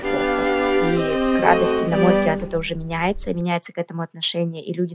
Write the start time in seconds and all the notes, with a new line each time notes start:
0.00 B3 D4 G4 F5
0.93 C4 D#5
1.40 A3 F#4
1.90 G3 B3 G4 D5